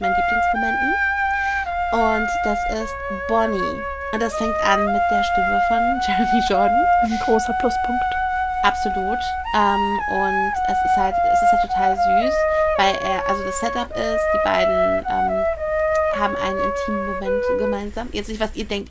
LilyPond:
\new Staff \with { instrumentName = "flute" } { \time 4/4 \tempo 4 = 108 f''4 g''2 f''4~ | f''4 cis''2~ cis''8. dis''16~ | dis''8. f''2 fis''4 f''16~ | f''8. fis''2.~ fis''16~ |
fis''4 ais''4 gis''4 fis''4 | f''4 fis''8 f''8 dis''4 cis''4~ | cis''4 dis''4 e''4 fis''8 e''8 | dis''4 cis''2 b'4 | }